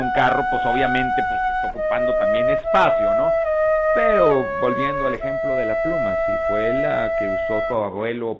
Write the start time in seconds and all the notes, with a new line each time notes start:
0.00 F#5
1.74 D#5
2.63 E5
3.44 D#5
4.30 C#5
5.19 E5